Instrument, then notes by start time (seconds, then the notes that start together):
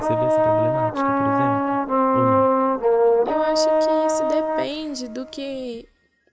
trombone
0.00 D#4
0.93 C#4
1.87 C4
2.79 A#3
3.27 D#4